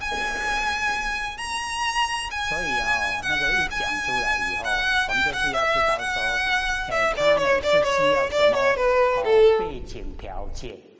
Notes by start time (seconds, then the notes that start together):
0.00 G#5
1.37 A#5
2.30 G#5
3.22 F#5
3.70 G#5
4.64 F#5
5.08 G5
5.32 F#5
5.53 E5
5.98 F#5
6.90 E5
7.16 D5
7.38 C#5
7.63 D5
7.83 C#5
8.31 D5
8.54 C#5
8.76 B4
9.24 A4